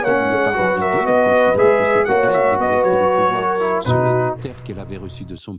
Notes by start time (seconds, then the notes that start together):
0.00 A#3 C#4 C#5 F#5
0.31 G#3
0.53 F#3 F#4 B4
0.80 A#4 E5
1.04 B3 B4 D#5
1.55 G#3 G#4 E5
2.04 A#3 F#4 C#5 F#5
2.33 E5
2.58 B3 B4 D#5
2.83 F#3 C#5
3.35 A#4
3.59 E4
3.84 B2 D#4 F#4 B4